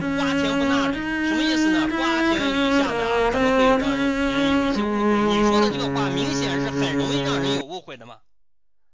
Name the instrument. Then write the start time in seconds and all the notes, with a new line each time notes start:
cello
0.00 C#4
0.94 D#4
1.90 E4
2.38 C#4
2.85 A#3
3.32 C4
3.80 C#4
4.74 G#3
5.70 C#3